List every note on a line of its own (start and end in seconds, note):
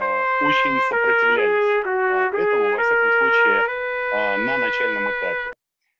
0.00 0.92 C5
0.92 1.37 A#4
1.37 1.83 G#4
1.85 2.31 F#4
2.32 2.77 G#4
2.77 3.67 A#4
3.67 5.52 B4